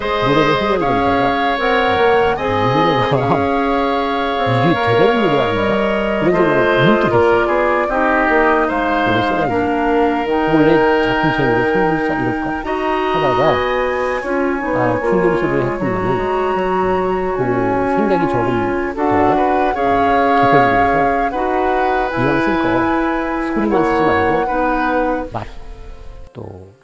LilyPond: <<
  \new Staff \with { instrumentName = "flute" } { \time 4/4 \tempo 4 = 76 dis''4 f''4 fis''4 gis''4 | f''2. dis''4~ | dis''4 d''4 dis''4 f''4~ | f''4 g''2. |
ais''4 gis''2. | ais''2 gis''2 | fis''4 f''2 fis''4 | gis''2 fis''2 | }
  \new Staff \with { instrumentName = "oboe" } { \time 4/4 c''4 cis''2 dis''4 | cis''1 | c''4 ais'8 gis'8 g'4 c''4 | ais'1 |
dis''2 cis''2~ | cis''1 | a'8 b'8 cis''2 b'4~ | b'2 cis''4 b'4 | }
  \new Staff \with { instrumentName = "clarinet" } { \time 4/4 gis'2 ais'4 gis'4~ | gis'2 ais'2 | f'2 dis'2 | d'4 dis'2. |
fis'2 f'8 dis'8 f'4 | fis'2. f'4 | fis'4 gis'2 fis'4 | e'2. dis'4 | }
  \new Staff \with { instrumentName = "bassoon" } { \time 4/4 gis4 cis'4 c'8 ais8 c'4 | cis'4. c'8 ais8 gis8 g4 | a4 ais8 b8 c'8 ais8 gis4 | ais4 dis2. |
dis'4 b4 cis'8 b8 ais8 gis8 | fis8 gis8 fis4 cis'2 | d'4 cis'2 dis'4 | e'2 ais4 b4 | }
>>